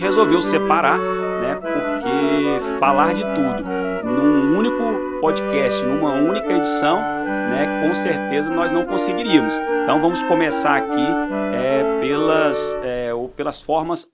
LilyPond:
<<
  \new Staff \with { instrumentName = "flute" } { \time 4/4 \tempo 4 = 149 b'2 cis''4 dis''4 | e''4 fis''8 e''8 d''8 cis''8 b'4 | e''4 fis''8 e''8 d''4 b'4~ | b'4 d''2 e''4 |
fis''2 g''2~ | g''2 f''4 g''4~ | g''4 a''4 g''4 fis''4 | e''2 d''2 | }
  \new Staff \with { instrumentName = "clarinet" } { \time 4/4 fis'4 g'4 a'2 | b'4 fis'2 b'4~ | b'4 ais'4 fis'2~ | fis'4 b'2 c''8 b'8 |
a'2 b'2~ | b'4 c''4 ais'2~ | ais'4 c''4 ais'8 a'4. | b'4 a'2. | }
  \new Staff \with { instrumentName = "clarinet" } { \time 4/4 d'4. e'8 fis'2 | e'8 d'8 cis'4 b8 cis'8 d'4 | cis'8 b8 cis'4 d'2~ | d'4 g'2. |
d'1~ | d'4 dis'4 f'4 dis'4 | d'4 dis'4 e'4 d'4~ | d'4 cis'4 fis'2 | }
  \new Staff \with { instrumentName = "bassoon" } { \time 4/4 b8 a8 g4 fis2 | gis4 ais4 b8 a8 g4~ | g4 fis4 b2~ | b4 g2 c'4 |
d'4 d4 g2~ | g4 c'4 d'4 dis'4 | ais4 c'4 cis'4 d'4 | g4 a4 d2 | }
>>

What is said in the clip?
resolveu separar, né? Porque falar de tudo num único podcast, numa única edição, né? Com certeza nós não conseguiríamos. Então vamos começar aqui é, pelas, é, ou pelas formas